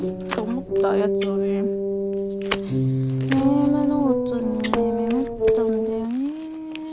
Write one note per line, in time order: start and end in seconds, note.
0.00 0.67 F#3
0.69 2.69 G3
2.69 3.36 C3
3.36 4.04 C4
4.04 4.71 B3
4.73 5.38 A#3
5.38 6.05 A3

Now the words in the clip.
と思ったやつをねネームノートにねメモったんだよね。